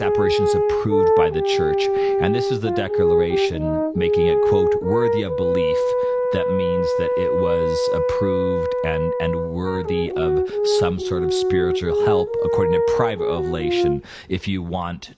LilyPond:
\new Staff \with { instrumentName = "horn" } { \time 4/4 \tempo 4 = 137 gis'2 a'4 g'4~ | g'2 f'8 gis'4 g'8 | dis'4 gis'2 ais'4 | b'1~ |
b'1~ | b'2 ais'8 gis'8 fis'4 | gis'4 fis'2 gis'4 | ais'2 gis'8 fis'8 f'4 | }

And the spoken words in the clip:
apparitions approved by the church? And this is the declaration making it quote worthy of belief that means that it was approved and and worthy of some sort of spiritual help according to private revelation if you want